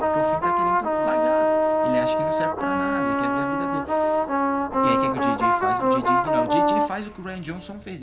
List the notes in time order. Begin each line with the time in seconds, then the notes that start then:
0.00 D#4
0.41 F4
0.84 D#4
2.59 C#4
3.87 D#4
4.27 C#4
4.73 C4
5.17 C#4
5.40 F4
5.61 F#4
5.80 C4
6.05 F4
6.26 D#4
6.47 D4